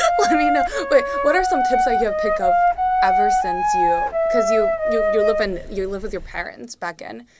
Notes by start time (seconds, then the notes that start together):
0.00 F5
0.71 C#5
1.36 F#5
2.04 D#5
2.39 F5
2.75 F#5
3.42 G#5
4.11 E5
4.78 D#5